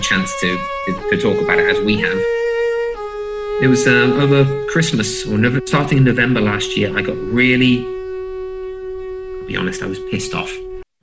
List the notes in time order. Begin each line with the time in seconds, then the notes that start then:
0.00 C#5
1.00 G#4
1.97 A#4
2.95 G#4
4.91 F#4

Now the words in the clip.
chance to, to, to talk about it as we have. It was um, over Christmas or starting in November last year. I got really, I'll be honest, I was pissed off